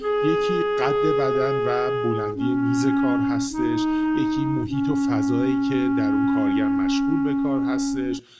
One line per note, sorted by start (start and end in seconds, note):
0.00 2.34 G#4
2.34 3.50 C#4
3.50 4.67 D#4
4.67 8.19 C#4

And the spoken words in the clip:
یکی قد بدن و بلندی میز کار هستش یکی محیط و فضایی که در اون کارگر مشغول به کار هستش